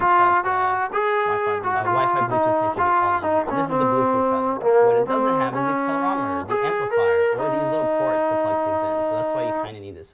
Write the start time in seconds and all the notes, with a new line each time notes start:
0.00 F4
0.44 F#4
0.92 G#4
1.63 F#4
1.85 F4
2.30 D#4
2.78 F4
3.22 D#4
3.49 C#4
3.68 C4
4.61 A#3
5.06 C4
5.53 C#4
6.49 G#4
6.90 A#4
7.38 D#4